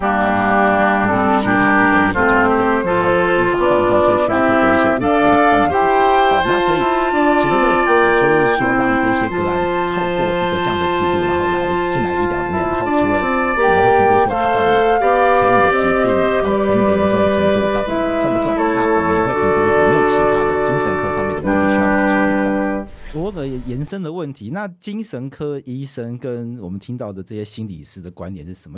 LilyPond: <<
  \new Staff \with { instrumentName = "flute" } { \time 4/4 \tempo 4 = 84 g'4. a'8 ais'4 c''4~ | c''4 d''4 e''4 f''4 | g''4 a''2 g''4~ | g''4 a''2.~ |
a''2. g''4 | f''2 dis''4 d''4~ | d''4 e''4 cis''4 d''4~ | d''2 b'2 | }
  \new Staff \with { instrumentName = "oboe" } { \time 4/4 d'2 g'4 f'8 g'8 | a'4 d'4 g'4 d''4 | c''2 d''2 | c''1~ |
c''2 d''2 | c''4 d''4. c''8 b'4~ | b'2 a'2~ | a'2 g'2 | }
  \new Staff \with { instrumentName = "clarinet" } { \time 4/4 ais4. c'8 d'4 c'4 | f'2 e'4 a'4 | g'4 f'2. | e'4 f'2.~ |
f'2. g'4 | a'4 g'2.~ | g'4 e'2 fis'4~ | fis'2 d'2 | }
  \new Staff \with { instrumentName = "bassoon" } { \time 4/4 g2. a4 | f4 b4 c'4 d'4 | e'4 f'8 e'8 d'8 c'8 ais4 | c'4 f2.~ |
f4 f'8 e'8 d'8 c'8 ais4 | a4 b4 c'4 g4~ | g4 gis4 a4 d4~ | d2 g2 | }
>>